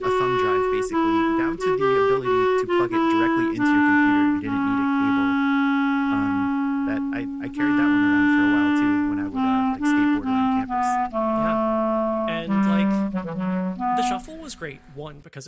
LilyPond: \new Staff \with { instrumentName = "clarinet" } { \time 4/4 \tempo 4 = 135 fis'2 e'4. fis'8 | g'4 fis'4 f'8 e'4. | d'2 cis'2~ | cis'1~ |
cis'4 d'2.~ | d'4 c'4 d'4 c'4 | b4 a2. | g4. fis16 e16 fis4 b4 | }